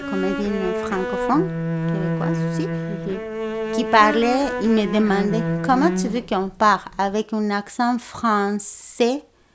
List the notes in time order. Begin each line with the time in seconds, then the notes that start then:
0.00 C#4
0.46 A3
0.95 B3
1.33 E3
3.12 A3
3.99 D4
4.19 C#4
4.42 B3
4.66 A3
4.83 G#3
5.08 F#3
5.28 E3
5.70 F#3